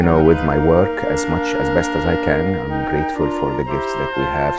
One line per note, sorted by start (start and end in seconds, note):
0.00 0.24 F#3
0.00 1.00 D#4
0.00 0.23 A#4
0.00 0.23 F#5
0.23 0.49 G#3
0.23 0.47 B4
0.23 2.65 F5
0.50 2.66 A#3
0.50 3.64 A#4
1.01 2.66 D4
2.66 3.12 D#4
2.66 3.14 D#4
2.66 3.17 G5
3.12 3.61 D4
3.12 3.63 F4
3.12 4.13 A#5
3.65 4.11 E4
3.65 4.13 G4
3.65 4.58 C5
4.11 4.58 F4
4.11 4.58 A5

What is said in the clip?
know, with my work as much as best as I can. I'm grateful for the gifts that we have,